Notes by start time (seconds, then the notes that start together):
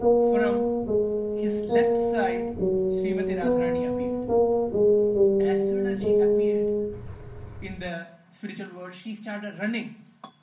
0.00 A#3
0.86 G#3
1.69 A#3
2.59 F#3
3.42 B3
4.28 A#3
4.73 G#3
5.14 G3
6.02 G#3